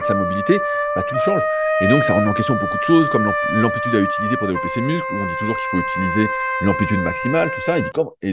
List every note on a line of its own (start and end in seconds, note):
0.00 1.13 D5
1.13 2.25 D#5
2.25 4.52 D5
4.54 7.92 C5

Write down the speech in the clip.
de sa mobilité, bah, tout change. Et donc, ça remet en question beaucoup de choses, comme l'amplitude à utiliser pour développer ses muscles, où on dit toujours qu'il faut utiliser l'amplitude maximale, tout ça. Et